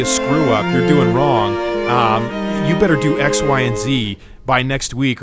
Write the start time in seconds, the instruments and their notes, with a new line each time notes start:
0.00 cello A3, viola C4, violin C5 F5
0.58 cello F3, viola F4, violin A#4
0.72 violin A4
1.15 cello A#3, violin A#4 D5
1.72 cello G#3
2.27 cello G3, viola D#4, violin D#5
2.85 cello G#3, violin G#4 C5